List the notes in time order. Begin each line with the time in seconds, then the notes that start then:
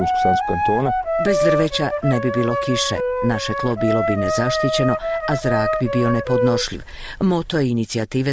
0.00 F#5
0.40 G#5
0.82 F#5
1.04 E5
1.25 D5
1.70 C#5
1.89 D5
2.01 E5
2.12 C#5
2.95 B4
3.32 C#5
3.76 E5
4.16 D#5
5.00 E5
5.20 D#5
5.29 E5
5.41 D#5
5.84 C#5
6.25 B4